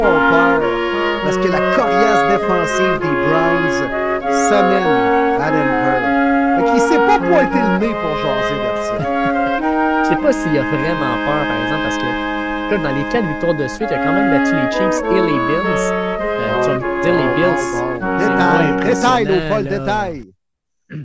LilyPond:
<<
  \new Staff \with { instrumentName = "flute" } { \time 4/4 \tempo 4 = 100 ais'4 cis''4. dis''8 f''4 | dis''4 cis''4. dis''8 f''4 | fis''4 gis''8 fis''8 f''4. fis''8 | gis''4 dis''2 f''4 |
g''4 gis''2.~ | gis''2. f''4 | dis''4 cis''4 dis''2 | cis''2 ais'2 | }
  \new Staff \with { instrumentName = "oboe" } { \time 4/4 f'4 ais'4. c''8 cis''4 | c''4 gis'2 cis''4~ | cis''4 gis'2 ais'4 | gis'8 ais'8 c''2 cis''8 c''8 |
ais'4 c''2.~ | c''2. gis'4~ | gis'4 cis''2 c''4 | gis'2 fis'2 | }
  \new Staff \with { instrumentName = "clarinet" } { \time 4/4 cis'4 f'4 fis'4 gis'4~ | gis'8 fis'8 f'4. fis'8 gis'4 | cis'4 dis'4 cis'2~ | cis'4 gis'2. |
dis'1~ | dis'2. cis'4~ | cis'8 dis'8 e'4 a'4 gis'8 fis'8 | f'2 cis'2 | }
  \new Staff \with { instrumentName = "bassoon" } { \time 4/4 ais4. gis8 fis4 cis4 | gis4 cis2 cis'8 c'8 | ais4 c'4 cis'4 ais4 | f8 fis8 gis2 cis'4 |
dis'4 gis2.~ | gis2. cis'4~ | cis'8 b8 a8 gis8 fis4 gis4 | cis2 fis2 | }
>>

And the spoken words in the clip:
ont peur parce que la coriace défensive des Browns s'amène à Denver. Fait qu'il ne s'est pas pointé le nez pour jaser de ça. Je sais pas s'il a vraiment peur, par exemple, parce que dans les quatre victoires de suite, il a quand même battu les Chiefs et les Bills. Euh, tu vas me dire les Bills. Bon, bon. Détail, détail, Paul, détail.